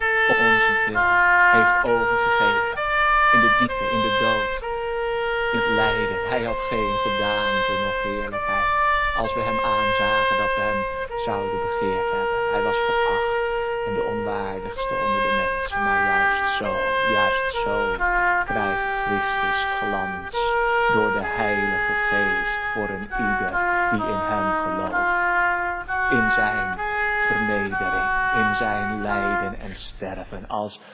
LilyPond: \new Staff \with { instrumentName = "oboe" } { \time 4/4 \tempo 4 = 65 a'4 f'4 ais'4 d''4 | c''4 ais'2 c''4~ | c''4 d''4 c''2 | ais'1 |
c''4 g'4 c''4 ais'8 f'8 | g'2 ais'4 gis'4~ | gis'4 fis'8 f'8 dis'4 f'4 | fis'4 gis'4 fis'4. f'8 | }